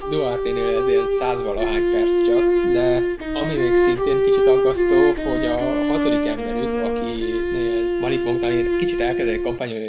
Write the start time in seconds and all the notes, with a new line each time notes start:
0.00 G4
1.57 F4
3.20 D#4
3.56 F4
3.96 G4
4.75 F4
5.16 D#4
5.59 D4
6.37 A#3
7.20 F4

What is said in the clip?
Duarte-nél ez ilyen százvalahány perc csak, de ami még szintén kicsit aggasztó, hogy a hatodik emberük, akinél Malik Monknál kicsit elkezdett kampányolni,